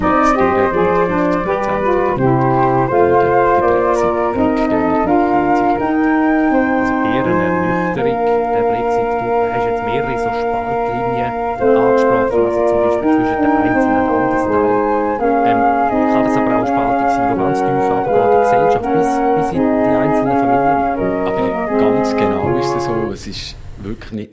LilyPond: <<
  \new Staff \with { instrumentName = "flute" } { \time 4/4 \tempo 4 = 83 dis''4 d''2 c''4 | f''4 d''4 dis''4 f''4 | g''2 gis''4 f''4~ | f''1~ |
f''4 d''4 g''2 | gis''4 f''4 dis''4 f''4 | fis''4 f''4 fis''4 dis''4 | f''4 dis''2 cis''4 | }
  \new Staff \with { instrumentName = "flute" } { \time 4/4 d''8 c''4. b'4 g'4 | c''4. ais'4 a'8 ais'4~ | ais'4 c''2 ais'4~ | ais'1 |
c''4 ais'2 c''4~ | c''4 gis'2. | ais'4 b'4 ais'4 gis'4~ | gis'4 ais'4 gis'2 | }
  \new Staff \with { instrumentName = "saxophone" } { \time 4/4 dis'8 g'8 gis'8 d'8 g'8 f'8 e'4 | f'2 dis'4 f'4 | dis'2. d'4~ | d'1 |
c'4 f'4 dis'2~ | dis'4 cis'4 dis'4 cis'4~ | cis'4 gis'4 cis'4 dis'4 | cis'4. c'16 ais16 c'4 f'4 | }
  \new Staff \with { instrumentName = "tuba" } { \time 4/4 c'4 f4 g4 c4 | a4 ais4 c'4 d'4 | dis'4 c'4 f4 ais4~ | ais1 |
a4 ais4 dis'8 d'8 c'8 ais8 | gis4 ais4 c'4 cis'4 | fis4 gis4 ais4 c'4 | cis'4 fis4 gis4 cis4 | }
>>